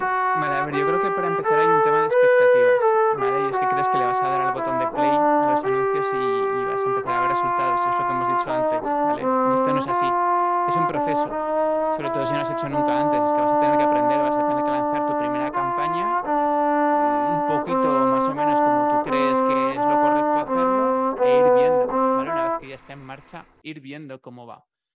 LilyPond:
\new Staff \with { instrumentName = "trombone" } { \time 4/4 \tempo 4 = 85 fis'4 g'4 a'4 b'4 | a'8 g'8 fis'4. e'8 d'4 | g'2 f'2 | dis'8 d'8 c'4 f'4. d'8 |
dis'4 e'4 d'2~ | d'2 f'4 d'4~ | d'4 c'4 d'4 c'4 | d'4 c'4 b4 c'8 e'8 | }